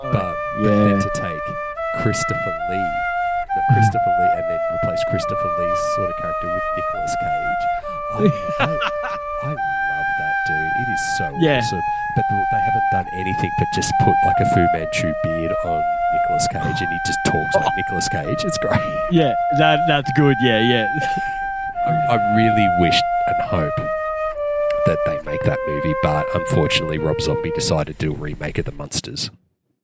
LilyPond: \new Staff \with { instrumentName = "flute" } { \time 4/4 \tempo 4 = 69 d''2 e''4 f''4 | g''8 f''8 e''4 d''4 dis''4 | f''4 d''2 g''4~ | g''4 gis''4 g''4 gis''4 |
g''8 f''8 dis''4 f''4 g''4~ | g''4 dis''4 f''4 g''4~ | g''4 f''2 dis''4 | d''4 c''2 ais'4 | }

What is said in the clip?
But, but then to take Christopher Lee, no, Christopher Lee, and then replace Christopher Lee's sort of character with Nicolas Cage. I, I, I love that dude. It is so Yeah. awesome. But th- they haven't done anything but just put like a Fu Manchu beard on Nicolas Cage, and he just talks like oh. Nicolas Cage. It's great. Yeah, that that's good. Yeah, yeah. I, I really wish and hope that they make that movie, but unfortunately, Rob Zombie decided to do a remake of The Munsters.